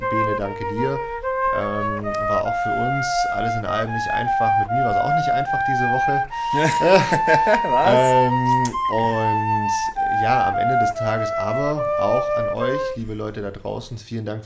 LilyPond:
\new Staff \with { instrumentName = "flute" } { \time 4/4 \tempo 4 = 148 c''4 ais'2 c''4 | cis''4 dis''4 f''2~ | f''4 dis''8 gis''4 g''4 f''8~ | f''4. g''2 ais''8~ |
ais''4. a''4 ais''4 a''8~ | a''8 ais''4 c'''8 ais''8 a''4.~ | a''8 g''4. f''4 e''4~ | e''4 d''2 c''4 | }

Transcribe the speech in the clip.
Bene, danke dir. Ähm, war auch für uns alles in allem nicht einfach. Mit mir war es auch nicht einfach diese Woche. Was? Ähm, und ja, am Ende des Tages aber auch an euch, liebe Leute da draußen, vielen Dank